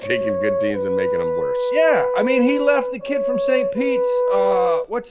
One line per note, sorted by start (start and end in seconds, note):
0.00 0.73 C#5
0.73 2.98 B4
3.00 3.74 C#5
3.74 4.84 B4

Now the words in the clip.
taking good teams and making them worse. Yeah, I mean, he left the kid from St. Pete's. Uh, what's